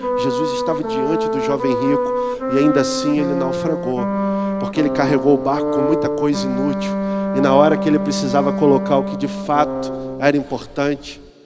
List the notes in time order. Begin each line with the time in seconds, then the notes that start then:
0.00 B3
0.82 A3
1.57 B3
2.39 C4
3.15 F3
3.95 G3
4.73 C3
5.51 D3
6.32 G3
9.51 C3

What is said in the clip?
Jesus estava diante do jovem rico e ainda assim ele naufragou, porque ele carregou o barco com muita coisa inútil. E na hora que ele precisava colocar o que de fato era importante,